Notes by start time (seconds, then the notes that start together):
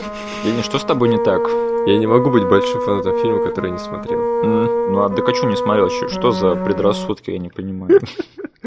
0.00 G#3
1.02 A#3
2.03 B3
3.03 A#3
3.55 G#3
4.05 A#3
5.08 B3
6.10 F#3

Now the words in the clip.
Или что с тобой не так? Я не могу быть большим фанатом фильма, который я не смотрел. Mm, ну а Докачу не смотрел. Что за предрассудки, я не понимаю.